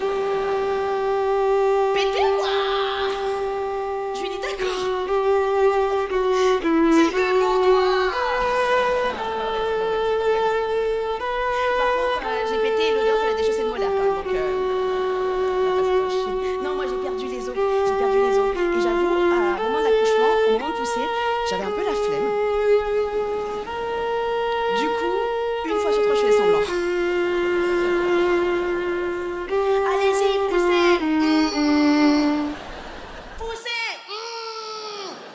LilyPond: \new Staff \with { instrumentName = "violin" } { \time 4/4 \tempo 4 = 59 g'1~ | g'8 fis'8 g'4 fis'8 e'8 fis'4 | b'4 a'2 b'4 | a'4. g'8 fis'2~ |
fis'4~ fis'16 g'4 f'4 a'8.~ | a'16 ais'4 gis'2 ais'8.~ | ais'4~ ais'16 gis'4 f'4.~ f'16~ | f'4 g'4 f'8 dis'8 d'4 | }